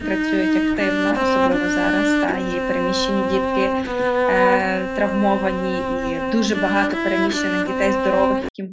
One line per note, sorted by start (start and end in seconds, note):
0.00 0.77 D#4
0.77 1.15 D4
1.15 1.51 C4
1.51 2.28 D4
2.31 3.85 C4
3.85 4.60 B3
4.60 6.52 C4
6.53 6.92 D4
6.92 7.31 E4
7.33 7.66 D4
7.66 8.43 C4